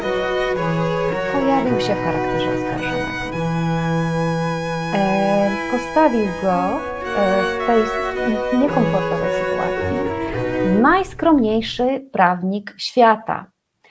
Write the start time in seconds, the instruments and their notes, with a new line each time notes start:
0.00 double bass F#3, cello F#4, flute B4, violin D#5
0.55 double bass E3, cello G#4, violin C#5
1.11 double bass F#3, cello F#4, flute A#4
1.39 cello E4
1.65 double bass B2, cello D#4, flute F#4, violin B4
2.77 double bass B3, flute B4, violin F#5
3.31 double bass E3, cello E4, violin G#5
5.38 double bass E4
6.23 double bass D#4
6.47 double bass C#4, flute C#5
6.77 double bass B3
7.01 double bass A#3, cello F#4, violin F#5
7.59 violin E5
8.14 double bass B3, flute B4, violin D#5
8.67 double bass E3, cello G#4, violin C#5
9.22 double bass F#3, cello F#4
9.77 double bass F#2, flute A#4
10.07 cello E4
10.32 double bass B2, cello D#4, flute F#4, violin B4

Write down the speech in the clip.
pojawił się w charakterze oskarżonego. E, postawił go w tej niekomfortowej sytuacji najskromniejszy prawnik świata,